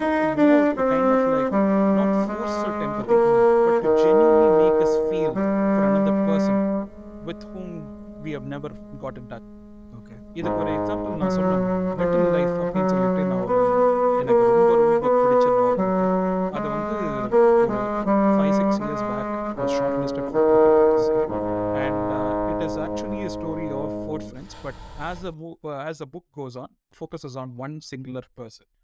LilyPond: \new Staff \with { instrumentName = "bassoon" } { \time 4/4 \tempo 4 = 79 dis'8 d'8 c'4 g4 gis4 | ais4 dis2 g4~ | g4 gis2.~ | gis4.~ gis16 gis,4 fis4 f16~ |
f8. fis4 b4 ais4 b16~ | b8. fis4 gis4 ais8 gis8 g16~ | g8. gis4 cis4 dis4~ dis16 | gis,1 | }